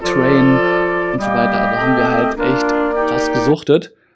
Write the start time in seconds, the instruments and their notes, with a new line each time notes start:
0.00 bassoon F3, clarinet F4, oboe A4, flute D5
1.17 bassoon G3, clarinet A#3, oboe G4, flute D#5
1.75 bassoon A3, clarinet C4
2.35 bassoon A#3, clarinet D4, oboe F4, flute D5
2.94 clarinet D#4, oboe G4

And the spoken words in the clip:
Train und so weiter. Also haben wir halt echt krass gesuchtet.